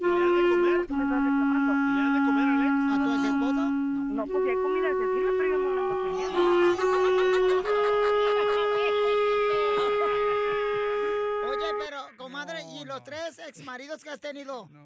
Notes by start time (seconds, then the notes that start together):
0.00 F4
0.88 C#4
4.26 F#4
6.33 F4
6.76 F#4
7.63 G#4